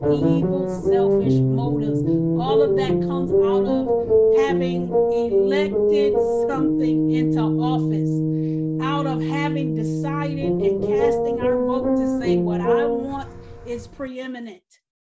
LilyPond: \new Staff \with { instrumentName = "tuba" } { \time 4/4 \tempo 4 = 147 d8 e8 fis4 g4 c4 | d4 e4 a8 g8 f4 | g4 c'8 ais8 a4 f4 | ais4 g4 gis4 ais4 |
dis1~ | dis1~ | dis4. f8 g8 gis8 ais4 | b4 c'4 f4 ais4 | }